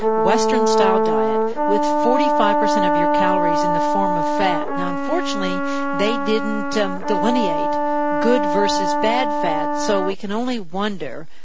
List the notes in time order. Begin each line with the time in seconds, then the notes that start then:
0.00 A3
1.55 D4
4.68 C#4
7.01 D4